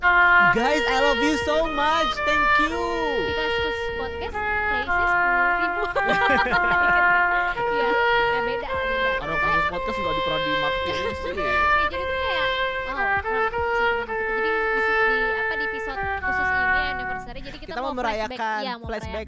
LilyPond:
\new Staff \with { instrumentName = "oboe" } { \time 4/4 \tempo 4 = 111 f'4 ais'2 dis''4 | d''4 ais'2. | gis'4 f'2 g'4 | f'2 ais'2 |
c''4 d''4 c''2~ | c''4 d''4 c''2 | g'8 a'8 ais'4 a'2~ | a'4. g'8 fis'2 | }